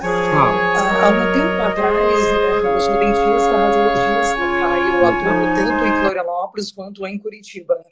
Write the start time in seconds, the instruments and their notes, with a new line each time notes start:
0.00 bassoon F3, clarinet G#4, oboe C#5, flute G#5
0.86 bassoon F#3, clarinet A#4, flute D#5
1.75 bassoon G#3, clarinet G#4, oboe C5
2.61 bassoon C#3, oboe C#5, flute F5
4.34 clarinet F4, flute G#5
5.22 bassoon F3, clarinet D#4
5.68 bassoon G#3, oboe C5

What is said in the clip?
Fala. Há há um tempo atrás, né, eu sou dentista, radiologista, tá? Eu Legal. atuo tanto em Florianópolis quanto em Curitiba.